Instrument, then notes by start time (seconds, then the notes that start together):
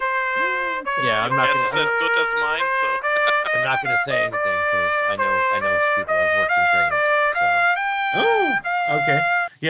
trumpet
0.00 C5
0.84 C#5
1.29 C5
1.72 A#4
2.59 C5
3.02 D5
3.45 D#5
3.67 G5
3.84 F5
4.09 D#5
4.32 D5
5.17 C5
5.60 D5
6.07 D#5
6.48 F5
6.90 D5
7.34 F5
7.75 G5
8.64 F5